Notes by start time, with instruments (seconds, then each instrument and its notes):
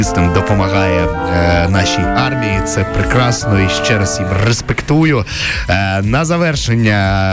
0.00 bassoon A3, clarinet C4, oboe C5, flute F5
0.33 flute D#5
0.55 bassoon A#3, clarinet D4, oboe A#4, flute D5
1.13 bassoon E3, clarinet C#4, flute G5
1.70 bassoon F3, clarinet D4, oboe A4, flute F5
2.00 bassoon G3
2.26 bassoon A3, flute E5
2.81 bassoon A2, clarinet C#4
3.09 oboe G4
3.39 bassoon D3, clarinet A3, oboe F#4, flute D5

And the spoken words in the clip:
допомагає е, нашій армії. Це прекрасно і ще раз їм респектую. Е, на завершення